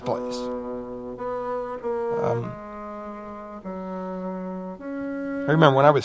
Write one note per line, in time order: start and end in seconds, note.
0.00 1.17 B2
1.17 1.77 B3
1.82 2.41 A#3
2.41 3.61 G#3
3.63 4.78 F#3
4.78 5.98 C#4